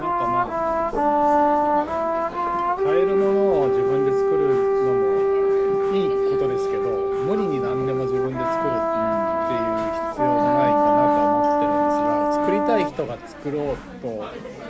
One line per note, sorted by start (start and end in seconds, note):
0.00 0.46 F4
0.47 0.93 E4
0.95 1.85 D4
1.85 2.32 E4
2.32 2.77 F4
2.77 8.31 G4
8.32 10.16 E4
10.16 12.93 D4